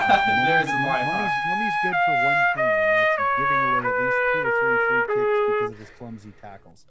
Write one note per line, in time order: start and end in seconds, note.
0.00 0.63 G5
0.66 1.92 G#5
1.92 2.55 F5
2.56 3.17 D#5
3.17 3.80 C#5
3.83 4.44 B4
4.44 5.07 A#4
5.08 5.72 G#4